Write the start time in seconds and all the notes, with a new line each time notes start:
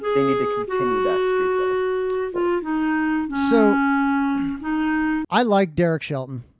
0.00 G#4
0.67 F#4
2.32 F4
2.61 D#4
3.27 C#4
4.60 D#4